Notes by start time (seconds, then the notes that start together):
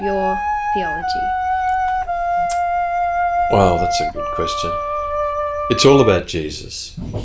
0.00 G#5
1.01 F#5
2.05 F5
4.14 D5